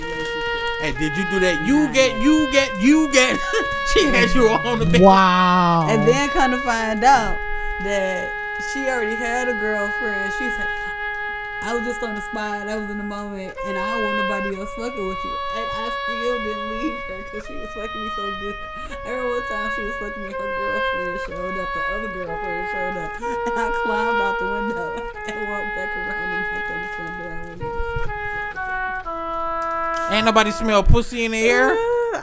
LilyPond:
\new Staff \with { instrumentName = "oboe" } { \time 4/4 \tempo 4 = 62 ais'4 gis'4 c''4 cis''4~ | cis''4 dis''4 cis''4 gis'4~ | gis'1~ | gis'2 c''4 cis''4~ |
cis''2 dis''4. cis''8~ | cis''4 c''4 cis''4 gis'4 | ais'2 gis'2~ | gis'8 ais'8 gis'8 fis'8 e'2 | }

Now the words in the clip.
relationship. Hey, did you do that? You Nah, get, you get, you get. she had you on the bed. Wow. And then kind of find out that she already had a girlfriend. She's like, I was just on the spot. I was in the moment, and I don't want nobody else fucking with you. And I still didn't leave her because she was fucking me so good. I remember one time she was fucking me, her girlfriend showed up. The other girlfriend showed up, and I climbed out the window and walked back around and knocked on the front door and went in and smoked the flowers down. Ain't nobody smell pussy in the air. Uh,